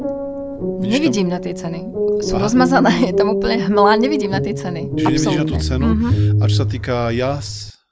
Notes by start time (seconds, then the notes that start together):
0.00 C#4
0.60 F#3
1.93 G#3
2.24 F#3
2.55 F3
3.11 G3
3.69 G#3
4.32 C#3
4.92 D#3
5.50 D#2
6.08 G#2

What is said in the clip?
Vidíš Nevidím na tie ceny. Sú Aha. rozmazané, je tam úplne hmla, nevidím na tie ceny. Čiže nevidíš na tú cenu? Mhm. A čo sa týka jas,